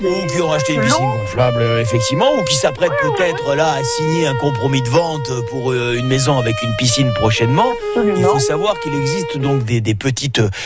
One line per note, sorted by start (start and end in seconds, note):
0.00 1.37 C5
1.39 1.85 D5
1.85 2.76 C5
2.76 5.93 A#4
5.93 6.85 D#5
6.88 7.34 D5
7.34 7.80 A#4
7.80 8.70 G#4
8.70 9.39 A#4
9.40 9.63 G#4